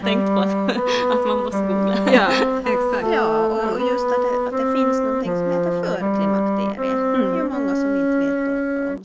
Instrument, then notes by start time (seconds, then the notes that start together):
bassoon
0.02 G3
0.74 B3
1.51 G3
2.24 C4
2.63 B3
3.00 A3
3.77 B3
4.50 C4
5.24 F3
5.99 G3
6.76 C4
7.50 C#4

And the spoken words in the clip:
tänkt på att, att man måste googla. Ja, exakt. Ja, och, och just att det, att det finns någonting som heter förklimakterie. Det är ju många som inte vet om.